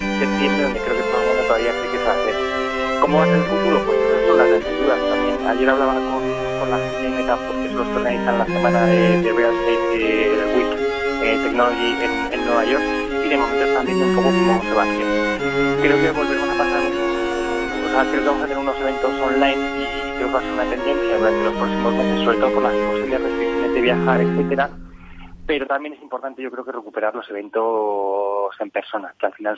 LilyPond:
<<
  \new Staff \with { instrumentName = "violin" } { \time 4/4 \tempo 4 = 78 g''4 f''2 e''4 | d''4 c''4 d''4 dis''4~ | dis''2. gis''4 | cis''4 dis''4 f''4 fis''4 |
gis''4 f''4 ais''4 gis''8 fis''8 | f''8 fis''8 gis''4 fis''2 | f''2. cis''4 | dis''4 c''4 ais'4 gis'4 | }
  \new Staff \with { instrumentName = "violin" } { \time 4/4 b'4 c''4 d''4. c''8~ | c''8 b'8 a'4 g'2~ | g'2 gis'8 ais'8 c''4 | ais'4 gis'2 ais'4 |
gis'2 cis''4 c''4 | gis'4 cis''2 gis'4~ | gis'2. ais'4~ | ais'4 gis'4 f'2 | }
  \new Staff \with { instrumentName = "viola" } { \time 4/4 d'4 a'4 g'2 | a'8 g'4 f'8 dis'8 d'8 c'4~ | c'2. f'4~ | f'4 dis'4 cis'2 |
dis'4 cis'8 gis'8 fis'8 f'8 dis'4 | cis'8 dis'8 f'2 dis'4 | cis'2~ cis'8 dis'8 f'4 | dis'2 cis'4 c'4 | }
  \new Staff \with { instrumentName = "cello" } { \time 4/4 g4 a4 b4 c'4 | f8 g8 a4 b4 c'4 | c4 c'4 gis8 g8 f4 | ais4 c'4 cis'4 ais4 |
c'4 cis'4 fis4 gis4 | cis4 cis'8 c'8 ais4 c'4 | cis'2~ cis'8 c'8 ais8 gis8 | g4 gis4 ais4 f4 | }
>>